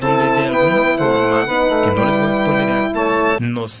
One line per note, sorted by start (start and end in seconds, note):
0.00 0.48 C4
0.00 1.47 E4
0.00 0.47 A4
0.00 0.49 A5
0.47 0.97 B3
0.47 0.95 B4
0.47 0.97 G5
0.97 1.47 A3
0.97 1.45 C5
0.97 1.94 F#5
1.45 1.69 B3
1.45 1.93 D#4
1.45 2.90 B4
1.69 1.93 A3
1.93 2.91 G3
1.93 3.38 E4
1.93 2.93 G5
2.94 3.38 A3
2.94 3.38 C#5
2.94 3.38 A5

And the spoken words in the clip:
donde de alguna forma que no les voy a spoilerear, nos